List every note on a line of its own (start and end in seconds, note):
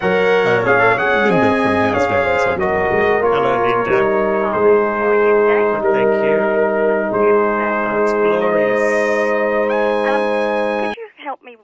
0.00 0.63 F#3
0.00 0.66 A#4
0.00 1.29 C#5
0.00 0.62 F#5
0.63 1.28 C#4
0.63 0.79 G#4
0.63 0.98 F5
0.79 0.95 A4
0.98 2.59 G#4
0.98 1.30 F#5
1.28 1.92 C4
1.28 1.93 D#5
1.28 1.93 G#5
1.93 2.55 C#4
1.93 2.25 C#5
1.93 2.58 F5
2.25 2.57 C5
2.55 2.88 F#3
2.55 3.21 F#4
2.55 4.51 A#4
2.55 3.23 D#5
2.91 3.20 G#3
3.20 3.85 A#3
3.20 3.86 F4
3.20 4.52 C#5
3.86 4.53 G3
3.86 10.94 D#4
4.51 5.80 G#3
4.51 5.80 G#4
4.51 5.81 C5
5.80 7.09 G3
5.80 7.08 A#4
5.80 7.12 A#4
7.08 10.94 G#3
7.08 8.37 G#4
7.08 8.40 C5
8.38 10.94 C5
8.38 9.69 D#5
9.69 10.94 G#5